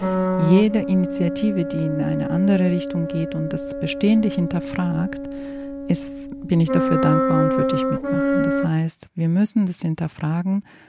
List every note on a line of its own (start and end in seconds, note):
0.00 0.64 F#3
0.64 6.64 C#4
6.66 7.99 C4
8.02 8.67 C#4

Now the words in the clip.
jede Initiative, die in eine andere Richtung geht und das Bestehende hinterfragt, ist, bin ich dafür dankbar und würde ich mitmachen. Das heißt, wir müssen das hinterfragen,